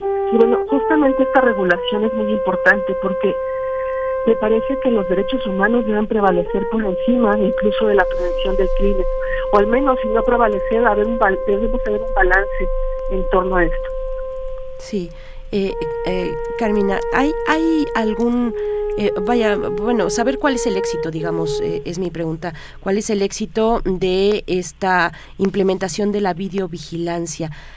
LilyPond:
\new Staff \with { instrumentName = "horn" } { \time 4/4 \tempo 4 = 88 g'4 a'8 c''4 b'8 c''4~ | c''1~ | c''4 gis'8 ais'8 c''2~ | c''1~ |
c''1~ | c''2. ais'4~ | ais'2. gis'4~ | gis'2 ais'4 gis'4 | }